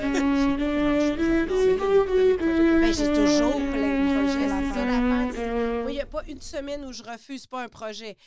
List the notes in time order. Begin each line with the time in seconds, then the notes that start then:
0.00 C#4
0.58 D4
1.17 E4
1.48 F#4
1.78 G4
2.07 F#4
2.40 E4
2.96 D4
3.56 C#4
4.73 B3
5.35 A#3